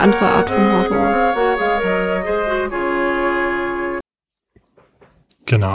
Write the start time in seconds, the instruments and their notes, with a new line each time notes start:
0.00 bassoon A#3, clarinet A#4, oboe C#5, flute F#5
0.45 bassoon C4, clarinet G#4, oboe D#5
0.89 bassoon C#4, oboe C#5, flute F5
1.11 bassoon C4
1.34 bassoon A#3, clarinet F#4, flute F#5
1.56 bassoon G#3, clarinet G#4, flute F5
1.76 clarinet A#4
1.82 bassoon F#3, flute D#5
2.23 bassoon G#3, clarinet G#4, oboe C5
2.46 clarinet F#4
2.69 bassoon C#3, clarinet F4, oboe G#4, flute C#5